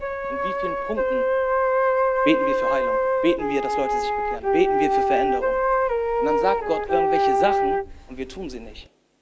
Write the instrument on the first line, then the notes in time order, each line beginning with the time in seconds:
flute
0.00 C#5
0.95 C5
3.38 G#4
4.42 G4
5.41 C5
5.88 A#4
6.61 G#4
6.88 G4